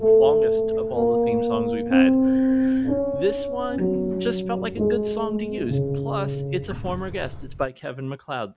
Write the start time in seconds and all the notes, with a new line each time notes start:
0.00 A3
0.94 A#3
1.89 C4
2.87 C#4
3.77 F#3
4.78 G#3
5.69 C#3